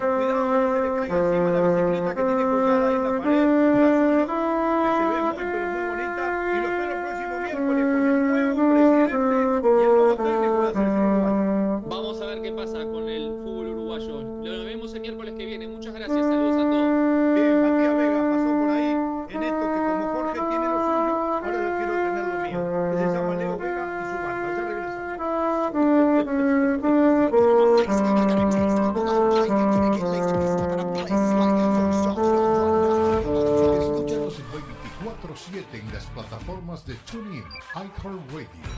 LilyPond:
\new Staff \with { instrumentName = "bassoon" } { \time 4/4 \tempo 4 = 56 c'4 f4 c'4 d'4 | e'4 f'2 cis'4 | d'8 c'8 ais8 a8 g4 a4~ | a2. d'4~ |
d'2 dis'4 e'4 | f'4 f4 f'4. e'8 | d'8 cis'8 d'8 ais8 g4 a8 g8 | f4 g4 a4 d4 | }